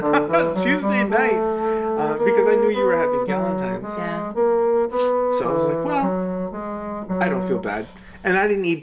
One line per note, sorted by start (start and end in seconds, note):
0.00 0.27 D3
0.27 0.54 E3
0.54 0.81 F#3
0.81 1.08 G3
1.08 2.17 A3
2.17 2.71 A#3
2.73 3.26 B3
3.26 3.81 F#3
3.81 4.34 G#3
4.34 4.88 A#3
4.90 5.43 B3
5.43 5.98 E3
6.01 6.51 F#3
6.51 7.05 G#3
7.08 7.63 F#3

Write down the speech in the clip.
had on Tuesday night uh, because I knew you were having Galentine's. Yeah. So I was like, well, I don't feel bad, and I didn't eat